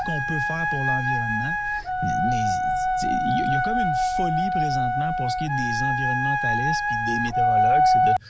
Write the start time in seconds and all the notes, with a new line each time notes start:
0.00 G#5
1.84 F#5
5.47 G#5
7.30 F#5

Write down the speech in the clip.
qu'on peut faire pour l'environnement. Mais il y a comme une folie présentement pour ce qui est des environnementalistes puis des météorologues c'est de